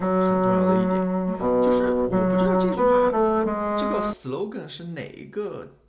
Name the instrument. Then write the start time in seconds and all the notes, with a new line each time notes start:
bassoon
0.00 F#3
1.39 B2
2.11 F#3
2.76 B3
3.11 A3
3.44 G#3